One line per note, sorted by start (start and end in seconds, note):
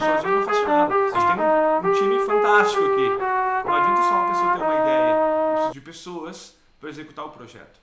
0.00 0.23 D#4
0.24 0.47 G4
0.48 0.66 G#4
0.66 0.89 D4
0.90 1.12 G4
1.14 1.37 F4
1.37 1.83 D#4
1.83 2.28 G4
2.28 2.73 G#4
2.73 3.19 G4
3.19 3.65 F#4
3.67 4.59 F4
4.59 5.73 D#4